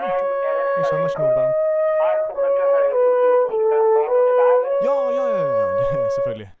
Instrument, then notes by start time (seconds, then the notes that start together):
horn
0.00 C#5
1.16 D#5
2.34 C#5
2.91 B4
3.49 A4
4.07 B4
4.64 C#5